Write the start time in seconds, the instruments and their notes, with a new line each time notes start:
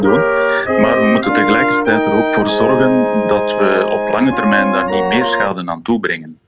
0.00 tuba A#3, trumpet A#4, horn C#5
0.06 trombone G4
0.65 tuba C4, trombone G#4, horn C5, trumpet D#5
0.93 trombone G4
1.22 tuba D4, trombone F4, horn A#4, trumpet F5
1.84 trombone D#4, tuba D#4, trumpet G5
2.46 tuba G#3, horn C5, trumpet G#5
4.29 tuba C#4, trombone F4, horn C#5
4.56 tuba C4
4.87 tuba A#3, trombone F#4, trumpet A#5
5.19 trombone F4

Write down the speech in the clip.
doen. Maar we moeten tegelijkertijd er ook voor zorgen dat we op lange termijn daar niet meer schade aan toebrengen.